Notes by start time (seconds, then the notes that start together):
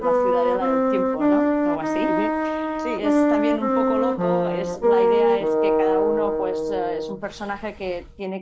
0.00 B3
0.59 C4
1.18 D4
1.81 D#4
3.02 D4
3.59 C4
4.16 F3
4.81 A#3
5.39 D#3